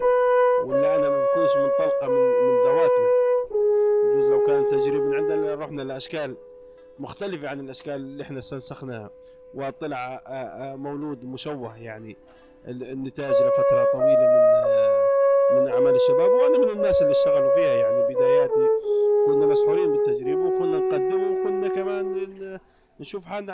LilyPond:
\new Staff \with { instrumentName = "horn" } { \time 4/4 \tempo 4 = 86 b'4 cis''2 b'4~ | b'4 gis'2. | b'1~ | b'1~ |
b'2. cis''4 | dis''4 cis''4. b'4. | cis''2 b'8 a'8 gis'4~ | gis'4 fis'2. | }